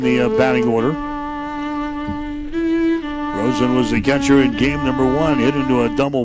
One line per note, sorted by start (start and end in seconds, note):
0.01 0.77 A3
0.77 2.52 D4
2.52 3.01 E4
3.01 4.02 D4
4.03 4.52 C#4
4.52 6.03 D4